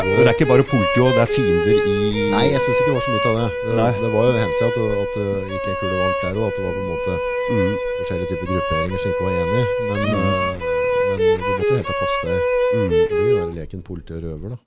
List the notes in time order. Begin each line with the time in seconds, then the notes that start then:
0.00 A#4
0.43 G#4
0.67 C#5
1.04 C5
1.27 G#4
2.13 A#4
2.52 B4
2.94 C#5
3.37 B4
5.48 C#5
6.34 B4
8.45 C#5
8.89 B4
9.94 C#5
10.03 D#5
10.13 C#5
10.59 B4
11.17 A4
11.40 B4
11.59 G#4
11.83 C#5
12.25 B4
12.88 A4
13.09 G#4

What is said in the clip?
det, det er ikke bare politi òg, det er fiender i Nei, jeg syns ikke det var så mye av det. Det, det var jo hendt at, at gikk en kule varmt der òg. At det var på en måte Mm. forskjellige typer grupperinger som ikke var enige. Men, eh, men du måtte jo helt ha passe deg. Mm, Det blir den der leken politi og røver. da.